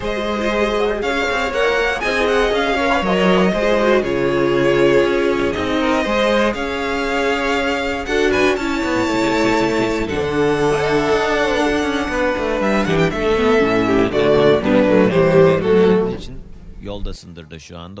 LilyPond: <<
  \new Staff \with { instrumentName = "violin" } { \time 4/4 \tempo 4 = 119 dis''2 f''4 fis''4 | gis''8 fis''8 f''4 dis''2 | cis''2. dis''4~ | dis''4 f''2. |
fis''8 gis''8 a''2. | fis''1~ | fis''4 e''8 fis''16 g''16 e''2 | d''4 b'4 c''4 a'4 | }
  \new Staff \with { instrumentName = "violin" } { \time 4/4 c''2 cis''2 | dis''4. cis''4. c''4 | gis'2.~ gis'8 ais'8 | c''4 cis''2. |
a'8 b'8 cis''2. | a'1 | b'4. g'8 a'4. g'8 | fis'4 d'4 g'4 fis'4 | }
  \new Staff \with { instrumentName = "viola" } { \time 4/4 gis'2. ais'4 | gis'4. ais'16 b'16 ais'4 gis'8 fis'8 | f'2. dis'4 | gis'1 |
fis'4 e'2. | d'1~ | d'2~ d'8 b8 cis'4 | a4 b8 a8 g4 a4 | }
  \new Staff \with { instrumentName = "cello" } { \time 4/4 gis2 cis'8 c'8 ais4 | c'4 cis'4 fis4 gis4 | cis2 cis'4 c'4 | gis4 cis'2. |
d'4 cis'8 b8 a2 | d2 d'4. cis'8 | b8 a8 g8 e8 a4 a,4 | d4 g8 fis8 e4 fis4 | }
>>